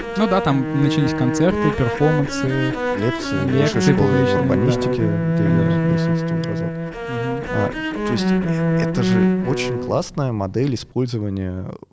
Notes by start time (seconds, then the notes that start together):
0.00 A#3
0.50 D#3
1.49 G#3
1.73 A#3
1.98 B3
2.28 C#4
2.50 D#4
2.73 B3
2.99 E4
3.22 C#4
3.50 A3
3.73 F#3
3.98 B3
4.48 B2
4.97 E3
6.92 A#3
7.47 B3
7.72 D#4
7.94 G#3
8.17 F#3
8.44 E3
8.93 F#3
9.42 B2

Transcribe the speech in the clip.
Ну да, там начались концерты, перформансы. Лекции, лекции высшей школы урбанистики, да, где конечно. я присутствовал разок. Угу. А, то есть э, это же очень классная модель использования